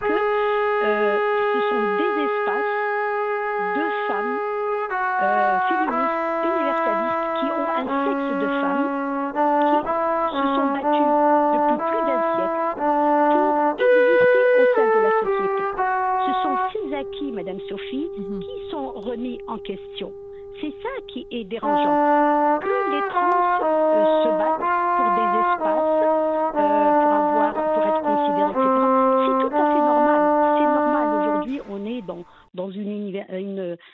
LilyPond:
\new Staff \with { instrumentName = "trombone" } { \time 4/4 \tempo 4 = 61 gis'1~ | gis'4 fis'4 e'2 | cis'4. d'8 e'8 cis'8 d'4 | e'4 d'4 b'4 a'8 g'8 |
fis'4 g'2.~ | g'2 d'4 g'8 f'8 | dis'4 f'4 dis'4 d'4 | dis'8 d'8 c'4 d'2 | }